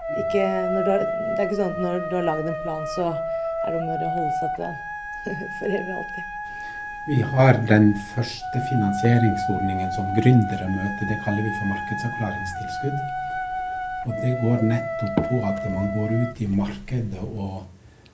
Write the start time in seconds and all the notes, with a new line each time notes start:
0.00 E5
1.51 D#5
3.06 E5
3.81 F#5
4.58 G#5
8.37 F#5
10.64 G#5
12.52 F#5
14.07 E5